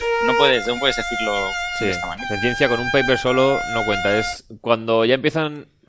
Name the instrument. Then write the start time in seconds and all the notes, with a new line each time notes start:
violin
0.00 A#4
0.53 F5
2.18 G5
3.26 F5